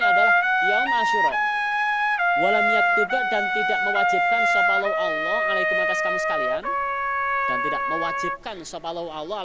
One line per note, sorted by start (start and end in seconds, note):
0.00 0.42 F5
0.42 0.86 F#5
0.86 1.30 A#5
1.31 2.18 G#5
2.18 3.06 F5
3.08 3.94 F#5
3.94 4.82 F5
4.83 6.60 D#5
6.63 8.39 C#5